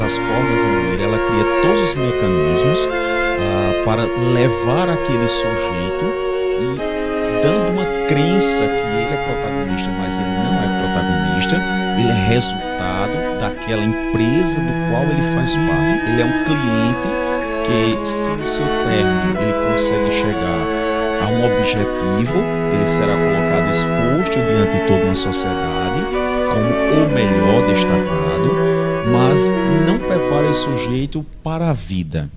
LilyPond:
<<
  \new Staff \with { instrumentName = "violin" } { \time 4/4 \tempo 4 = 62 ais'4 cis''4 dis''4 f''8 dis''8 | cis''2. dis''4 | f''2 fis''2~ | fis''2 gis''2~ |
gis''2. fis''4 | e''8 fis''2~ fis''8 e''4~ | e''2 fis''4 d''4 | b'4 cis''2 b'4 | }
  \new Staff \with { instrumentName = "violin" } { \time 4/4 f'4 ais'4 c''2 | ais'2. gis'4~ | gis'2 ais'2~ | ais'4 b'2.~ |
b'4 cis''2 fis'4 | b'4 cis''4 b'8 fis'8 gis'4~ | gis'4 a'4 fis'2 | b'2 ais'4 fis'4 | }
  \new Staff \with { instrumentName = "viola" } { \time 4/4 cis'4 f'4 fis'4 f'4~ | f'2 fis'4 dis'4 | cis'1~ | cis'4 dis'4 e'2~ |
e'2. dis'4 | e'2 dis'4 b4~ | b4 cis'2 b8 cis'8 | d'4 g'4 fis'8 e'8 dis'4 | }
  \new Staff \with { instrumentName = "cello" } { \time 4/4 ais,4 ais4 a2 | ais2. c'4 | cis'4 cis4 fis2~ | fis4 b4 e'4 e4 |
e'8 dis'8 cis'8 b8 a8 gis8 a8 fis8 | gis4 a4 b4 e4~ | e4 a4 ais4 b8 a8 | g8 fis8 e4 fis4 b,4 | }
>>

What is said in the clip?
as formas e maneiras, ela cria todos os mecanismos ah, para levar aquele sujeito e dando uma crença que ele é protagonista, mas ele não, é Não é. protagonista, ele é resultado daquela empresa do qual ele faz parte. Ele é um cliente que, se no seu término ele consegue chegar a um objetivo, ele será colocado exposto diante de toda uma sociedade como o melhor destacado, mas não prepara esse sujeito para a vida.